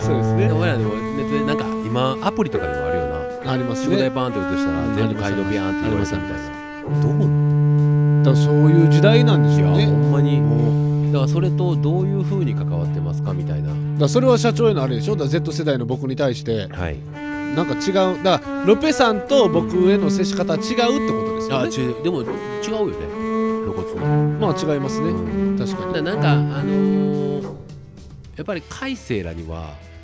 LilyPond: \new Staff \with { instrumentName = "double bass" } { \time 4/4 \tempo 4 = 70 a,4 a2 b4 | c'4 cis'4 d'2 | d1~ | d1~ |
d1 | d'4. cis'8 b8 a8 g4 | a2 gis4 a4 | d8 fis8 a8 g8 fis8 d8 g4 | }